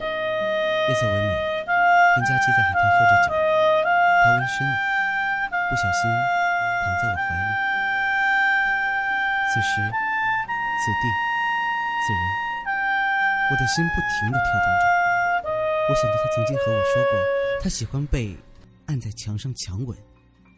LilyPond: \new Staff \with { instrumentName = "clarinet" } { \time 4/4 \tempo 4 = 109 dis''2. f''4 | g''4 f''4 dis''4 f''4 | g''2 f''2~ | f''4 g''2.~ |
g''2 a''4 ais''4~ | ais''2. g''4~ | g''4 gis''4 f''2 | dis''2 cis''2 | }